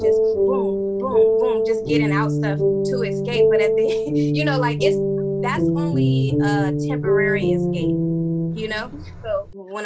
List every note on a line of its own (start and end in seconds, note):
0.00 0.34 A3
0.34 1.08 G3
1.11 1.85 A3
1.86 2.57 D3
2.57 3.31 G3
3.33 4.07 A3
4.07 4.78 D3
4.78 5.53 G3
5.56 5.91 E3
5.91 6.28 C3
6.28 7.02 D3
7.03 7.40 G3
7.41 7.78 F3
7.79 8.53 E3